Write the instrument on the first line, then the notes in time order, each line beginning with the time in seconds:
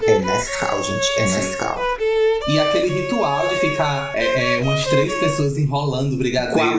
violin
0.00 A4
0.22 B4
0.46 C#5
1.76 B4
1.98 A4
2.41 D5
2.88 C#5
4.19 C5
4.39 C#5
4.63 D#5
4.84 C5
5.06 C#5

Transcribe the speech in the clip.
É Nescau, gente. É Sim. Nescau. E aquele ritual de ficar é, é, umas três pessoas enrolando o Com a brigadeiro,